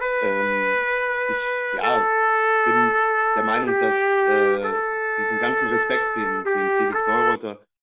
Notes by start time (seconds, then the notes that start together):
0.00 B4
1.82 A4
3.66 G4
4.63 A4
6.45 G4
6.93 A4